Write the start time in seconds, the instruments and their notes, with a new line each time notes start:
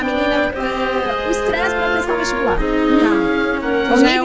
0.00 bassoon B3, cello D4, clarinet D5, oboe G5
0.51 bassoon C4, cello G4, clarinet C5, oboe D#5
1.01 bassoon G#3, cello G#4
1.53 bassoon A3, cello F4, oboe F5
2.05 bassoon A#3, clarinet A#4, oboe C#5
2.56 bassoon C4, cello D#4, clarinet G#4, oboe D#5
3.07 cello C#4, bassoon C#4, oboe F5
3.60 bassoon A#3, clarinet A#4, oboe F#5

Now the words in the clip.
a menina eh, o estresse para um vestibular. Hum, Ao já é nível